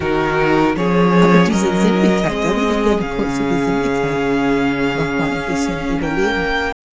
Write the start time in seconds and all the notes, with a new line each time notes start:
0.00 D#3 D#4 F#4 A#4
0.75 F3 C#4 G#4 C#5
1.48 F#3 A#4 D#5
2.25 G#3 C4 G#4
3.01 C#3 C#4 F5
5.23 C#4
6.00 A#3 A#4 G5